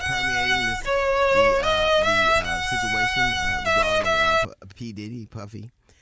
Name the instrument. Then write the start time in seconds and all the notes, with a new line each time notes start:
violin
0.00 F#5
0.85 C#5
1.62 D#5
2.03 E5
2.44 F#5
3.65 E5
3.82 D#5
4.04 E5